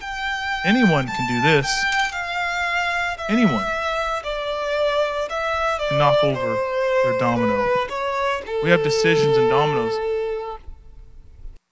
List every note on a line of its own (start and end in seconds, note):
0.00 1.05 G5
1.07 1.59 A5
1.62 2.12 G5
2.12 3.17 F5
3.17 4.22 E5
4.23 5.29 D5
5.29 5.78 E5
5.78 6.31 D5
6.34 7.35 C5
7.35 7.88 B4
7.89 8.42 C#5
8.46 10.56 A4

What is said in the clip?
Anyone can do this. Anyone can knock over their domino. We have decisions and dominoes.